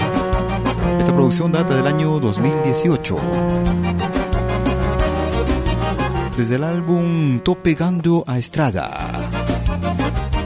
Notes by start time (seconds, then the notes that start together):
0.00 F#3
0.81 F3
1.59 F#3
2.39 D#3
3.20 F3
4.01 F#3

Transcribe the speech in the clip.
Esta producción data del año 2018. Desde el álbum Tô Pegando a Estrada.